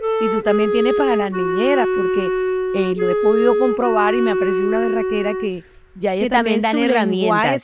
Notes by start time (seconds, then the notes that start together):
0.00 A4
0.43 G#4
1.30 F#4
2.95 G#4
3.80 F#4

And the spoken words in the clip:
Y tú también tienes para las niñeras, porque eh, lo he podido comprobar y me ha parecido una berraquera que ya ella Que también también, dan su lenguaje herramientas.